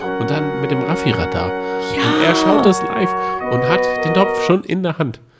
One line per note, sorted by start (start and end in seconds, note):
0.00 3.40 F#3
0.00 2.28 C#4
0.00 3.40 A#4
0.00 2.26 F#5
2.27 4.53 F#4
2.27 3.40 C#5
3.40 4.53 B3
3.40 3.97 B4
3.40 4.53 D#5
3.97 4.53 A#4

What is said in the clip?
und dann mit dem Raffi-Radar. Ja. Und er schaut das live und hat den Topf schon in der Hand.